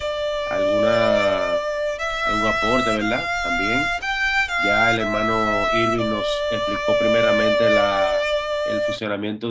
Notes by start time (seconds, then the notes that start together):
0.00 D5
1.99 E5
3.00 F5
4.01 G5
4.48 F5
4.99 E5
5.98 D5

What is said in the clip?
alguna, algún aporte, ¿verdad? También. Ya el hermano Irving nos explicó primeramente la, el funcionamiento